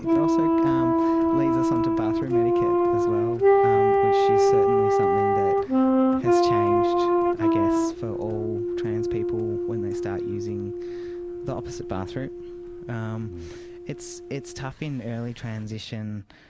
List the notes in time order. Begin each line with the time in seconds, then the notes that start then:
0.00 E4
2.24 F4
3.37 G4
5.66 C4
6.21 F4
7.35 E4
7.91 F4